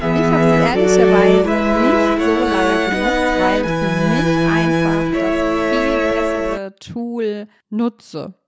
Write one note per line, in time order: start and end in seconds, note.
0.00 0.71 E3
0.00 0.71 B3
0.00 0.73 G#4
0.00 0.73 E5
0.71 1.44 F#3
0.71 1.43 F#4
0.71 1.45 A4
0.71 1.47 D5
1.43 2.17 G#3
1.43 2.90 E4
1.43 2.18 B4
1.43 2.18 E5
2.17 2.90 A3
2.17 2.91 C#5
2.17 3.63 F#5
2.91 3.64 B3
2.91 3.64 D#4
2.91 5.13 B4
3.63 5.10 E3
3.63 6.58 E4
3.63 5.09 G#5
5.13 6.58 A3
5.13 6.58 C#5
5.13 6.58 E5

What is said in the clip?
Ich habe sie ehrlicherweise nicht so lange genutzt, weil ich für mich einfach das viel bessere Tool nutze.